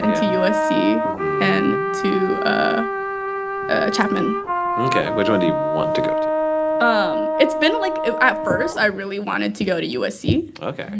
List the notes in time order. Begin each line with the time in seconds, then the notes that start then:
0.01 D#4
1.17 G4
4.47 F4
5.04 D#4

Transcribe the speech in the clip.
and yeah. to USC Mhm. and to uh, uh, Chapman. Okay. Which one do you want to go to? Um, it's been like at first I really wanted to go to USC, Okay.